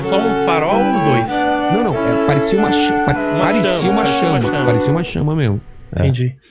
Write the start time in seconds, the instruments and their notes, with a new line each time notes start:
0.00 double bass F#3, clarinet C#4, violin A4, flute F#5
0.66 double bass G3, clarinet E4, violin B4, flute G5
0.92 violin C#5
0.99 double bass A3
1.26 double bass B3, clarinet D4, violin D5, flute F#5
1.89 double bass C#4, clarinet E4, violin A4, flute E5
2.52 clarinet D4, double bass D4, flute F#5
3.13 double bass G#3, violin B4, flute E5
3.78 double bass A#3, clarinet C#4, violin C#5, flute F#5
4.39 double bass B3, clarinet D4, violin F#4, flute B4